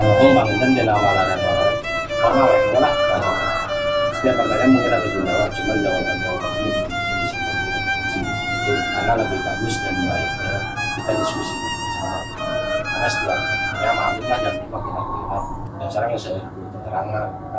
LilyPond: \new Staff \with { instrumentName = "violin" } { \time 4/4 \tempo 4 = 131 c''4 g''4 e''4 d''4 | e''8 d''8 c''4 d''4 e''4 | d''4 e''2~ e''8 f''8 | g''2 dis''4 f''4 |
g''2 f''2 | g''2.~ g''8 gis''8 | ais''2. dis''4 | gis''4 g''4 f''4 dis''4 | }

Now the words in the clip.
Mung panginten dina walaran walaran formal ya enggak lah bahasa. Setiap pertanyaan mungkin harus dijawab cuman jawaban jawaban ini belum belum bisa itu karena lebih bagus dan baiknya kita diskusi bersama karena setiap ya maklum lah jam lima kita kuliah dan sekarang yang saya keterangan.